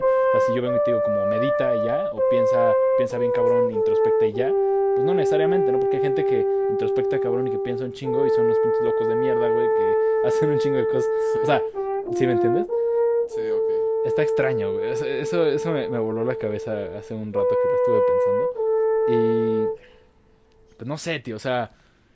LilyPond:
\new Staff \with { instrumentName = "horn" } { \time 4/4 \tempo 4 = 97 c''4 d''2~ d''8 c''8~ | c''4 b'4 a'4 g'4~ | g'1~ | g'4 a'2.~ |
a'2. g'8 f'8~ | f'8 ais'4 a'2~ a'8~ | a'1 | b'2 a'2 | }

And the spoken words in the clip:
O sea, si yo vengo y te digo como medita y ya, o piensa, piensa bien cabrón, introspecta y ya, pues no necesariamente, ¿no? Porque hay gente que introspecta cabrón y que piensa un chingo y son unos pinches locos de mierda, güey, que hacen un chingo de cosas. Sí. O sea, ¿sí me entiendes? Sí, ok. Está extraño, güey. Eso, eso, me voló la cabeza hace un rato que lo estuve pensando. Y... Pues no sé, tío, o sea...